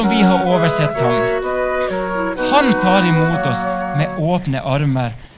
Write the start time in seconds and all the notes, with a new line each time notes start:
0.00 F#3 C#4 A#4 F#5
0.45 G#3 G#4 B4 E5
0.93 A#3 F#4 C#5
1.41 B3 B4 D#5
1.88 F#3 A#4 C#5
2.13 E4
2.35 B2 D#4 F#4 B4
2.83 B3
3.26 F#3 A#3 C#5